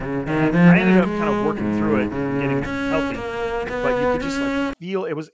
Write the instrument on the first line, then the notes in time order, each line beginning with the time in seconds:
cello
0.00 C#3
0.26 D#3
0.53 F3
0.77 F#3
1.04 G#3
1.59 G#2
2.11 C#3
2.65 C#4
3.14 A#3
3.68 B3
4.21 C#4